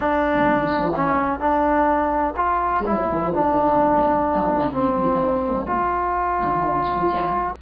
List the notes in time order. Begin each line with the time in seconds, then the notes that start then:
0.00 D4
0.95 C#4
1.39 D4
2.36 F4
2.86 E4
3.33 D4
4.72 C4
5.66 F4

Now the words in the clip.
我们说，这个婆罗门的老人到晚年遇到佛，然后出家，